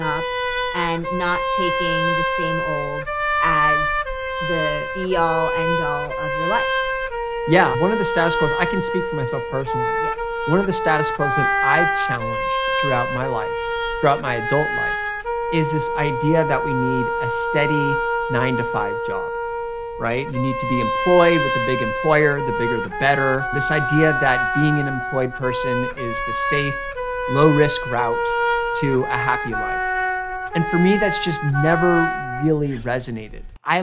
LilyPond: \new Staff \with { instrumentName = "oboe" } { \time 4/4 \tempo 4 = 59 b'4 c''2 d''4 | c''4 b'4 c''4 ais'4~ | ais'4. a'8 ais'8 a'8 g'4 | c''4 ais'4 gis'4 ais'4~ |
ais'1 | c''2 ais'8 gis'8 fis'4~ | fis'4 b'8 cis''4 b'4 ais'8~ | ais'8 gis'8 fis'4 gis'4 fis'4 | }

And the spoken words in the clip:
up and not taking the same old as the be all end all of your life. Yeah, one of the status quos, I can speak for myself personally. Yes. One of the status quos that I've challenged throughout my life, throughout my adult life, is this idea that we need a steady nine to five job, right? You need to be employed with a big employer, the bigger the better. This idea that being an employed person is the safe, low risk route to a happy life. And for me, that's just never really resonated. I